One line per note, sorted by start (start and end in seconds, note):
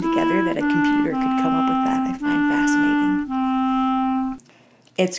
0.00 0.55 E4
0.56 1.08 D4
1.08 2.17 C4
2.19 3.26 D4
3.26 4.35 C4